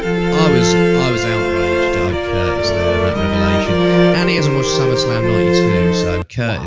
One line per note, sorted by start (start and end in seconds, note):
0.00 1.05 F3
0.00 3.14 F4
0.00 1.03 A4
0.00 2.09 F5
1.05 2.09 A3
1.05 2.10 C5
2.10 2.60 A#3
2.10 5.20 A#4
2.10 3.14 D5
2.60 3.12 A3
3.13 3.65 G3
3.13 3.65 D#4
3.13 3.66 D#5
3.65 4.16 F3
3.65 4.17 F4
3.65 4.17 D5
4.16 5.20 D#3
4.16 5.21 G4
4.16 6.22 C5
5.21 6.22 F3
5.21 5.72 F4
5.21 6.22 A4
5.73 6.22 D#4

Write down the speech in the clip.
I was I was outraged at old Curtis there and that revelation. And he hasn't watched SummerSlam '92, so Curtis Wow.